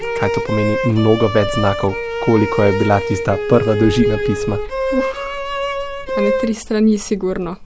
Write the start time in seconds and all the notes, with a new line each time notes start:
0.00 A#4
0.45 C5
0.95 D5
1.88 A#4
3.29 G#4
4.69 C5
5.14 C#5
6.06 C5